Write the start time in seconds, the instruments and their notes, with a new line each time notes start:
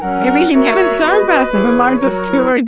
0.00 bassoon F#3, clarinet C#4, oboe A#4, flute F#5
0.50 bassoon A#3, clarinet F#4, oboe C#5, flute E5
1.00 bassoon B3, oboe B4, flute D#5
1.50 bassoon E3, clarinet G#4, flute C#5
2.00 bassoon F#3, clarinet F#4, oboe A#4
2.28 clarinet E4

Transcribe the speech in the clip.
Everything happens. Third person with Martha Stewart.